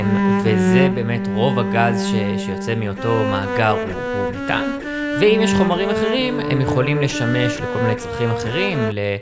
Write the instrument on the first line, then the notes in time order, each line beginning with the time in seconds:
cello
0.00 G3
0.44 F#3
0.90 G3
2.97 C4
3.43 B3
3.64 A3
3.92 B3
4.34 C#4
4.83 D4
5.26 G3
5.73 A3
6.18 D3
7.11 D4
7.58 B3
7.98 A#3
8.49 B3
8.71 A3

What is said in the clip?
וזה באמת רוב הגז ש, שיוצא מאותו מאגר הוא, הוא מתאן, ואם יש חומרים אחרים, הם יכולים לשמש לכל מיני צרכים אחרים,